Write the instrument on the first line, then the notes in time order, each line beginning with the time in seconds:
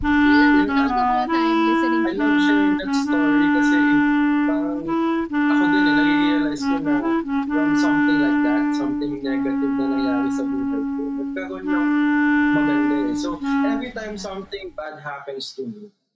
clarinet
0.02 D4
0.66 C#4
0.88 B3
1.26 E4
2.16 D4
2.83 C#4
3.04 D4
4.84 E4
5.29 D4
6.57 C#4
6.81 D4
7.00 E4
7.23 C#4
7.47 D4
9.18 C#4
11.63 D4
13.39 C#4